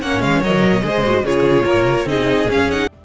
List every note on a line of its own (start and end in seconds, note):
0.00 0.20 A#3
0.00 0.44 C#4
0.00 0.83 C#5
0.00 0.21 F#5
0.20 0.41 G#3
0.20 0.42 F5
0.41 0.82 F#3
0.41 0.82 A#4
0.41 1.25 D#5
0.82 1.23 G#3
0.82 1.03 G#4
0.82 1.24 C5
1.03 1.24 F#4
1.23 1.64 C#3
1.23 2.06 F4
1.23 1.64 G#4
1.23 2.08 C#5
1.64 2.05 A#3
1.64 2.06 A#4
2.05 2.46 C4
2.05 2.47 D#4
2.05 2.87 G#4
2.05 2.49 D#5
2.48 2.69 C#4
2.48 2.87 C#4
2.48 2.71 F5
2.71 2.87 D#4
2.71 2.87 F#5